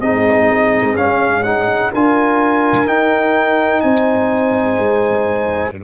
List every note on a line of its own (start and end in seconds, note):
0.00 0.95 C4
0.00 0.96 D#4
0.00 1.91 G#4
0.00 0.95 D#5
0.95 1.90 C#4
0.95 1.43 C#4
0.95 1.43 F5
1.43 1.92 D#4
1.43 1.91 F#5
1.91 2.86 D4
1.91 2.86 F4
1.91 3.81 A#4
1.91 2.87 G#5
2.86 5.71 D#4
2.86 3.81 D#4
2.86 3.80 G5
3.80 4.77 C4
3.80 5.71 C5
3.80 5.70 G#5
4.77 5.71 G#3